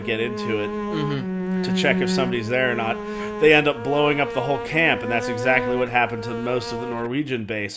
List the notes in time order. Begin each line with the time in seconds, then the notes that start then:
0.00 G#3
1.18 F#3
2.33 G#3
3.51 A#3
4.69 B3
5.87 A#3